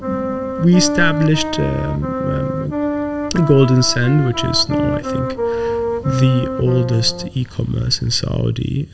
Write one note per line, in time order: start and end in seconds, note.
0.00 0.67 C4
0.71 1.31 D4
1.31 1.98 D#4
2.01 2.68 C4
2.69 3.33 D4
3.33 3.99 E4
4.01 4.32 F4
4.32 4.65 E4
4.68 5.02 D4
5.02 5.35 C4
5.35 6.02 A#3
6.02 6.64 C4
6.64 7.31 F3